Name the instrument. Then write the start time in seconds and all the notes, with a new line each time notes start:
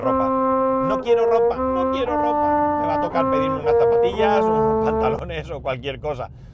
trombone
0.00 C4
1.03 A#3
1.53 C4
2.06 D4
3.11 C4
3.60 A#3
4.14 A3